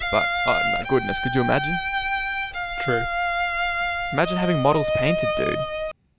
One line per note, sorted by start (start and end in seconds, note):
0.00 0.83 F5
0.84 2.53 G5
2.53 4.22 F5
4.23 5.92 D#5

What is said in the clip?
But oh my goodness, could you imagine? True. Imagine having models painted, dude.